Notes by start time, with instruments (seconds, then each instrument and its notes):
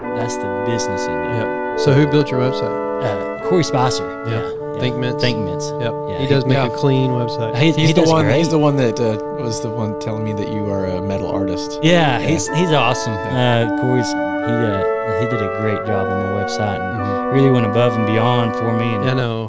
0.00 tuba B3, trombone D4, horn F#4, trumpet B4
1.71 tuba A3
2.25 tuba G#3, horn B4
2.32 trumpet E5
3.39 tuba A3, trombone C#4, horn A4
4.53 tuba D3, trombone D4, trumpet F#5
11.30 tuba D4
12.45 tuba C#4, trombone E4, trumpet A5
13.59 tuba D4, trombone D4, trumpet F#5
14.15 horn D5
14.41 trombone A4
14.71 tuba A3, horn C#5, trumpet E5
15.30 trombone G4
15.84 tuba A#3, trombone F#4, trumpet F#5
16.97 tuba B3, horn B4, trumpet D5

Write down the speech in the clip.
That's the business end of Yep. it. So who built your website? Uh, Corey Spicer, Yep. yeah, yeah. Think Mints. Think Mints. Yep. Yeah, he does make yeah. a clean website. He, He's he the does one. great. He's the one that uh, was the one telling me that you are a metal artist. Yeah, he's he's awesome. Uh, Corey's he uh, he did a great job on my website and really went above and beyond for me. And Yeah, I know.